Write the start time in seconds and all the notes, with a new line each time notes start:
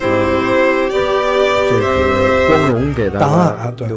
0.00 C4 E4 G4 C5
0.89 B3 G4 D5
1.79 C4 C5 E5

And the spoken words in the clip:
嗯，这是光荣给的档案对。